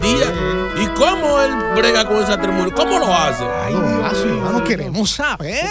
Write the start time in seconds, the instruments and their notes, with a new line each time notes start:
0.00 bassoon E3, clarinet G#4, oboe B4, flute E5
0.35 bassoon F#3, clarinet F#4
0.67 bassoon G#3, clarinet E4
1.34 bassoon A3, oboe A4, flute C#5
1.67 clarinet F#4, flute D5
1.99 bassoon G#3, clarinet B3, oboe B4, flute E5
2.34 bassoon C#4, clarinet E4, oboe G#4
2.68 bassoon A#3, clarinet C#4, oboe C#5, flute F#5
3.02 bassoon F#3, clarinet B3, flute E5
3.20 clarinet A#3
3.35 clarinet B3, bassoon B3, flute D5
3.72 bassoon G3, clarinet D4, oboe B4
4.06 bassoon E3, clarinet G4, flute C#5
4.38 bassoon F#3, clarinet F#4, oboe A#4
4.56 clarinet E4